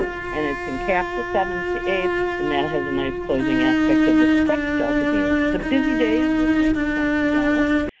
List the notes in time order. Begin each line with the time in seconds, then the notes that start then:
0.00 F4
3.40 D#4
4.46 D4
5.62 D#4
6.75 D4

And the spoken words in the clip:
and it's in Cap the 7th, the 8th, and that has a nice closing aspect of a sextile to Venus. The busy days this week, thank you, Donald,